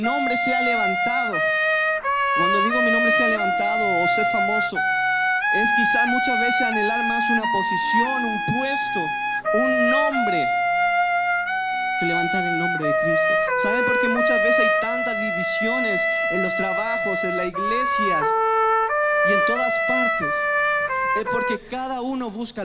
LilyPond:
\new Staff \with { instrumentName = "trumpet" } { \time 4/4 \tempo 4 = 89 f''2 dis''4 cis''4 | dis''4 f''2 fis''4 | gis''4 fis''4 gis''4 ais''4 | gis''2 dis''4 f''4~ |
f''4 fis''2 dis''4 | b'4 dis''4 e''2~ | e''2 cis''4 a'4 | d''4 e''4 d''4 c''8 b'8 | }